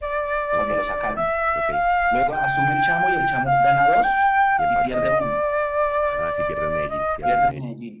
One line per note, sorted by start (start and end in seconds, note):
0.01 1.16 D5
1.16 1.72 E5
1.72 2.29 F5
2.31 3.45 G5
3.45 4.02 F5
4.02 4.58 G5
4.58 4.87 F5
4.91 5.19 D#5
5.19 6.88 D5
6.88 7.17 D#5
7.21 7.50 F5